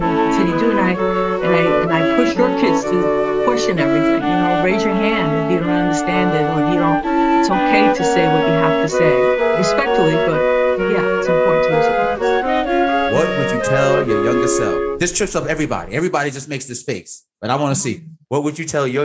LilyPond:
<<
  \new Staff \with { instrumentName = "flute" } { \time 4/4 \tempo 4 = 128 a'4 b'4 cis''4 d''4 | e''4 a'4 d''2 | e''4 fis''4 e''2 | fis''2~ fis''8 g''8 a''4 |
g''4 fis''4 e''4 dis''4 | e''4 fis''8 e''8 dis''4 cis''4 | dis''4 f''4 fis''4 f''4 | dis''2 cis''2 | }
  \new Staff \with { instrumentName = "clarinet" } { \time 4/4 e'2 a'4 b'4 | cis''4 a'2.~ | a'1~ | a'1 |
b'4 cis''2 b'4~ | b'4 cis''4 b'4 ais'4 | b'2 cis''8 dis''8 cis''4~ | cis''4 c''4 gis'2 | }
  \new Staff \with { instrumentName = "viola" } { \time 4/4 cis'4 b4 fis'2 | e'4 cis'4 fis'2 | e'4 d'4 cis'2 | d'2. e'4 |
d'4 cis'2 fis'4 | gis'4 fis'2.~ | fis'4 gis'4 fis'8 dis'8 f'8 gis'8 | ais'4 gis'8 fis'8 f'2 | }
  \new Staff \with { instrumentName = "bassoon" } { \time 4/4 a4 gis4 fis4 e8 d8 | cis4 fis8 e8 d2 | cis'4 d'4 a2 | d'4 d4 d'4 cis'4 |
b4 ais2 b4 | ais8 gis8 ais4 b4 fis4 | b4 ais8 gis8 ais8 c'8 cis'4 | fis4 gis4 cis2 | }
>>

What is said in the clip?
going to continue doing. I and I and I push your kids to question everything. You know, raise your hand if you don't understand it, or if you don't. It's okay to say what you have to say respectfully, but yeah, it's important to use your voice. What would you tell your younger self? This trips up everybody. Everybody just makes this face, but I want to see what would you tell your